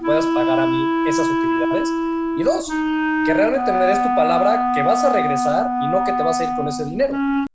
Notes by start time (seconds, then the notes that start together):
0.00 E4
2.65 D#4
3.52 B3
7.08 C#4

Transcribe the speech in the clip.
puedas pagar a mí esas utilidades. Y dos, que realmente me des tu palabra que vas a regresar y no que te vas a ir con ese dinero.